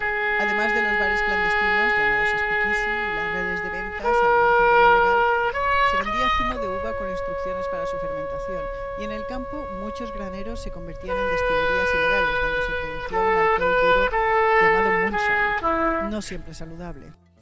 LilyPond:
\new Staff \with { instrumentName = "oboe" } { \time 4/4 \tempo 4 = 119 gis'1~ | gis'1 | ais'2. cis''4 | dis''4 cis''2.~ |
cis''1~ | cis''2 b'2~ | b'2 a'4 b'4 | a'2 gis'4 e'4 | }